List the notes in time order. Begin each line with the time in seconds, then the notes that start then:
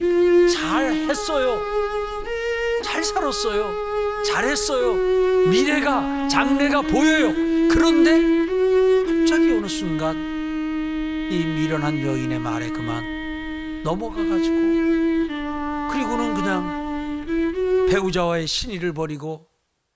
0.01 F4
0.56 D#4
1.13 G#4
2.26 A#4
2.83 G#4
4.80 F#4
5.66 C#4
6.81 D#4
7.34 E4
8.47 F#4
9.06 E4
9.64 D#4
14.16 E4
15.28 D4
17.27 E4
17.53 F#4